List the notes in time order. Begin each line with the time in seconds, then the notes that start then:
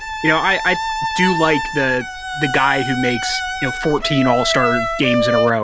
0.00 A5
2.00 F#5
4.01 E5
5.02 D5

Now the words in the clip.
You know, I, I do like the, the guy who makes you know 14 all-star games in a row